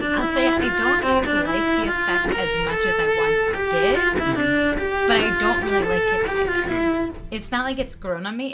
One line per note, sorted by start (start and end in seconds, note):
0.00 0.20 D4
0.20 0.62 E4
0.63 1.02 F4
1.02 1.23 C4
1.25 1.45 D4
1.45 1.87 E4
1.87 2.28 F4
2.32 2.69 A#4
2.69 3.53 A4
3.54 3.95 G4
3.95 4.16 F4
4.19 4.35 E4
4.35 4.77 D4
4.78 5.19 G4
5.22 5.62 F4
5.62 5.83 G4
5.83 6.25 A4
6.27 6.47 G4
6.48 6.68 F4
6.68 7.09 E4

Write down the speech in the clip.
I'll say I don't dislike the effect as much as I once did Mm-hmm. But I don't really like it either. Mm. It's not like it's grown on me.